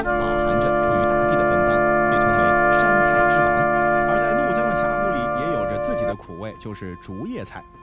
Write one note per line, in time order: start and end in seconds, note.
0.00 6.11 D3
0.00 6.10 A3
0.00 6.13 F4
0.00 6.13 D5